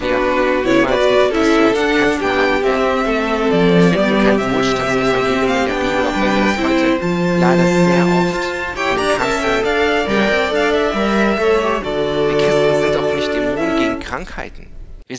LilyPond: <<
  \new Staff \with { instrumentName = "violin" } { \time 4/4 \tempo 4 = 137 b'4. cis''8 d''4 e''4 | fis''4 g''4 e''2 | d''2 e''2~ | e''8 f''8 g''2. |
a''1 | g''8 ais''8 a''8 g''8 f''4 g''4 | f''8 e''2~ e''8 d''4~ | d''2. e''4 | }
  \new Staff \with { instrumentName = "violin" } { \time 4/4 fis'2 b'4 a'4~ | a'4 g'2 a'4~ | a'4 g'2.~ | g'2 b'4 c''4~ |
c''1 | cis''8 d''8 e''4 d''2~ | d''2 cis''4 a'4~ | a'1 | }
  \new Staff \with { instrumentName = "viola" } { \time 4/4 d'4. e'8 fis'4 e'4 | d'2 c'2~ | c'4 b4 c'2~ | c'4 d'2 e'4 |
f'1 | g'4 ais'8 a'4. ais'4 | a'4 ais'4 a'8 g'8 fis'4~ | fis'2. e'4 | }
  \new Staff \with { instrumentName = "cello" } { \time 4/4 b2. cis'4 | d'4 b4 c'4 a4 | f4 g4 c2 | c'4 b4 g4 c'4 |
f2. f'4 | e'8 d'8 cis'4 d'4 g8 c'8 | d'4 g4 a4 d4~ | d2 d'4 cis'4 | }
>>